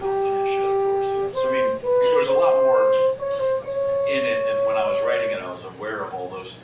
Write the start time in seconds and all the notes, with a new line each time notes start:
0.00 G4
1.33 C5
1.82 B4
2.26 C5
3.18 C#5
3.39 C5
3.64 C#5